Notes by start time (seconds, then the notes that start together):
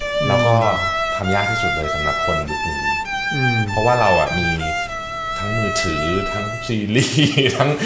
0.00 D5
0.60 E5
1.23 F5
1.83 E5
2.47 A5
3.04 G5
3.68 A5
4.26 G5
4.59 F5
4.88 E5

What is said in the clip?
แล้วก็ทำยากที่สุดเลยสำหรับคนยุคนี้อืมเพราะว่าเราอะมีทั้งมือถือทั้งซีรีส์ทั้ง